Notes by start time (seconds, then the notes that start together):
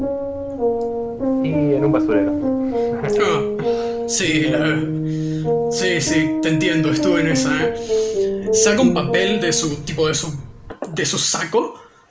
0.00 C#4
0.58 A#3
1.19 C4
1.52 D4
1.77 D#4
2.10 D4
2.42 C4
2.71 A#3
3.01 G#3
3.62 A#3
4.24 D#3
5.44 A#3
6.06 D#4
6.99 D4
7.28 C4
7.59 A#3
7.87 A3
8.13 G3
8.45 A3
8.79 F3
9.07 A#3